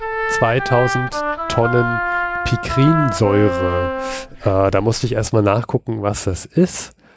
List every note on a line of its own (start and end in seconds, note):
0.00 0.53 A4
0.57 1.10 G4
1.11 1.36 D4
1.36 1.61 E4
1.61 2.67 F4
2.67 3.20 E4
3.21 4.27 C4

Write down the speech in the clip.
2000 Tonnen Pikrinsäure. Äh, da musste ich erstmal nachgucken, was das ist.